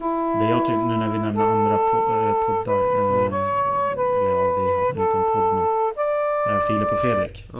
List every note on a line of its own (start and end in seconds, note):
0.00 1.32 E4
1.34 2.65 A4
2.65 3.29 B4
3.29 3.95 C#5
3.95 4.94 B4
4.94 5.93 A4
5.95 7.26 D5